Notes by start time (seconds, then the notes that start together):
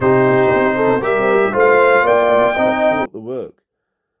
0.00 C3 D#4 G4 C5
0.53 C4
0.76 A4
0.99 G3 G4 A#4 E5
1.52 A3 F4 C5
1.58 F5
2.02 A#3 D5 G5
2.54 C4 D#4 D#5